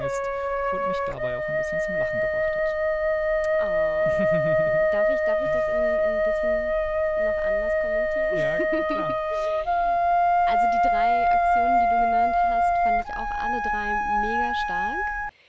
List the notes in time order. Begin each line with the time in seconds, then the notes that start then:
0.00 C#5
1.16 D#5
9.64 F5
13.04 G#5